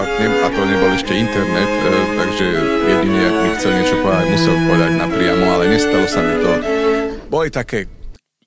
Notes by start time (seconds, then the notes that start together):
0.00 C#4 G#4 F5
0.26 B3
0.52 A#3 A#4 G5
1.03 G#3 D#4 C5 G#5
2.53 C#4 E4 G#4 E5
2.80 B3
3.06 A3 C#5 F#5
3.55 B3 D#4 B4
4.07 E3 E4 G#5
5.09 C#4 A4 E5
5.60 D4 F#5
6.11 B3 G#4 E5
6.41 D5
6.61 A3 C#4 A4 E5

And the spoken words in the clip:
ne, a to nebol ešte internet, e, takže jedine, ak mi chcel niečo povedať, musel povedať napriamo, ale nestalo sa mi to. Boli také